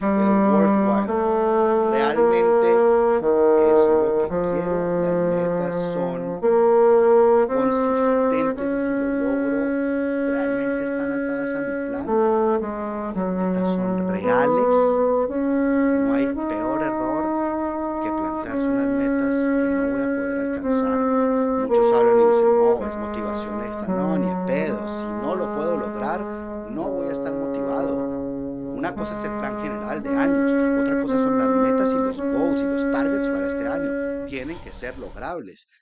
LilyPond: \new Staff \with { instrumentName = "bassoon" } { \time 4/4 \tempo 4 = 56 g4 a4 ais4 dis4 | f2 ais4 c'4 | cis'2.~ cis'16 a8 gis16~ | gis16 fis4 b4 cis'4 dis'8.~ |
dis'4~ dis'16 cis'2 c'8.~ | c'16 ais4 gis4 fis8. gis4~ | gis4 cis2 gis4 | cis'4 c'4 cis'2 | }